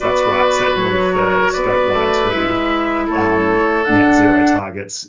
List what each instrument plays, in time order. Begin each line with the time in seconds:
0.00 bassoon B3, clarinet F#4, oboe B4, flute D5
0.75 bassoon F#3, flute C#5
1.15 oboe A#4
1.52 bassoon B3, oboe B4, flute D5
1.93 bassoon A3
2.29 bassoon G#3, clarinet E4, flute E5
3.06 bassoon A3, oboe A4, flute C#5
3.84 bassoon D4, clarinet D4, flute F#5